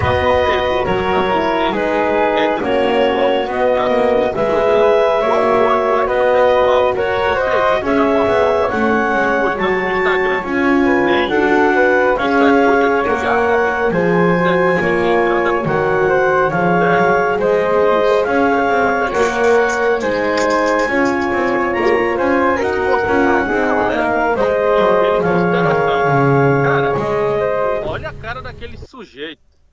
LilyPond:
<<
  \new Staff \with { instrumentName = "clarinet" } { \time 4/4 \tempo 4 = 69 dis''4 cis''4 b'4 cis''4 | dis''4 e''2 dis''4 | cis''8 dis''8 e''4 fis''4 a''4 | gis''4 fis''4 f''4 fis''4 |
gis''2 fis''4 f''4 | dis''4 f''4 fis''4 gis''4~ | gis''4 ais''8 gis''8 fis''4. f''8 | dis''4 f''2 dis''4 | }
  \new Staff \with { instrumentName = "flute" } { \time 4/4 b'4 ais'4 gis'4 fis'4~ | fis'4 b'4 cis''4 b'4 | ais'8 c''8 cis''2.~ | cis''8 b'8 a'8 b'8 cis''2 |
c''4 cis''4. c''8 cis''4 | c''4 cis''2 c''4 | cis''4. c''8 ais'4 gis'8 ais'8 | c''4 cis''2~ cis''8 c''8 | }
  \new Staff \with { instrumentName = "horn" } { \time 4/4 fis'4. e'8 dis'4 cis'4 | b4 gis'4 fis'2~ | fis'4 gis'4 cis'4 fis'4 | f'4 fis'4 gis'4 ais'4 |
gis'8 fis'8 f'4 fis'4 gis'4~ | gis'2 ais'4 dis'4 | f'2 fis'8 f'8 dis'4 | gis'2.~ gis'8. fis'16 | }
  \new Staff \with { instrumentName = "double bass" } { \time 4/4 b4 fis4 gis4 ais4 | b8 ais8 gis4 ais4 b4 | fis'4 cis'8 b8 a8 gis8 fis4 | cis'4 d'4 cis'4 ais4 |
f4 ais4 dis4 f8 fis8 | gis4 cis'8 c'8 ais4 gis4 | cis'8 c'8 ais8 cis'8 dis'8 cis'8 c'8 ais8 | gis8 fis8 f8 dis8 cis4 gis4 | }
>>